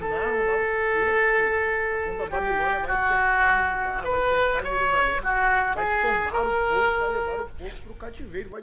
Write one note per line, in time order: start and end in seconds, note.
0.00 2.30 A4
2.30 2.87 G4
2.87 4.02 F#4
4.04 4.62 B4
4.64 5.21 C#5
5.23 5.76 F#4
5.76 6.33 G#4
6.33 7.48 A#4